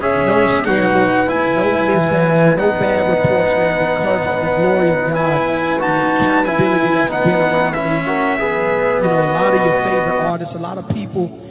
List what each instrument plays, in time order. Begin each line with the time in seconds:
0.00 cello C#4, trombone G#4, horn C#5, trumpet E5
0.63 cello D#4, trombone F#4, horn B4, trumpet F#5
1.27 cello E4, trombone E4, trumpet G#5
1.93 cello E3
2.57 cello B3, trombone D#4, trumpet F#5
5.12 trombone E4, cello E4, trumpet G#5
5.78 cello D#4, trombone F#4, trumpet A5
6.44 cello E4, trombone E4, trumpet G#5
7.08 cello B3, trombone D#4, trumpet F#5
7.73 cello C#4, trombone E4, trumpet E5
8.05 trombone F#4, horn A#4
8.38 cello B3, trombone G#4, horn B4
9.02 trombone F#4, trumpet D#5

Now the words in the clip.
no scandal, no mishaps, no bad reports, man, because of the glory of God and the accountability that's been around me. You know, a lot of your favorite artists, a lot of people